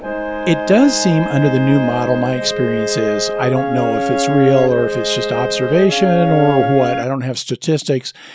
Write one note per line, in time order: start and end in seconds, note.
0.00 3.51 G#3
0.00 2.35 D#4
0.00 3.53 C5
0.00 2.34 G#5
2.34 7.03 G#4
2.34 3.52 D#5
3.51 4.69 C#4
3.51 4.68 C#5
3.51 4.69 F5
4.68 5.88 G#3
4.68 5.86 C5
4.68 5.89 D#5
5.87 7.03 C#4
5.87 7.03 C#5
5.87 7.03 F5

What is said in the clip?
It does seem under the new model, my experience is, I don't know if it's real or if it's just observation or what. I don't have statistics.